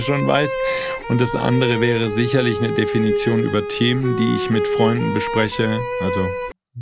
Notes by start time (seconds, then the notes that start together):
0.00 C5
1.02 A#4
2.03 G#4
4.02 F#4
4.51 G#4
4.98 A#4
5.50 B4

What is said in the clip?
schon weißt. Und das andere wäre sicherlich eine Definition über Themen, die ich mit Freunden bespreche, also